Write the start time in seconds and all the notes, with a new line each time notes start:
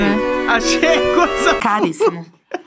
0.00 B3 D4 F#4 B4
0.61 E4 C#5
0.80 F#4 B4 D5
1.21 A#3 G4 C#5 E5